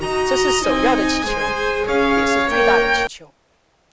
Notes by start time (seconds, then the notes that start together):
0.00 D#4 F#4 D#5 A#5
0.61 C4 D#4 G#5
1.23 G#3 G#4 C5
1.86 C#4 C#5 F5
2.48 A#3 A#4 G5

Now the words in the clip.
这是首要的祈求，也是最大的祈求。